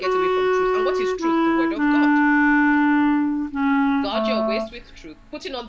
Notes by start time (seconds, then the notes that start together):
0.00 F#4
1.18 E4
1.74 D4
3.51 C#4
4.10 A3